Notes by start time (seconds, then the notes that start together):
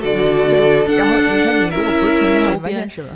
0.00 D3 F#4 A4 D5
0.86 D4 F#5
1.70 C#4 E4 A#4 E5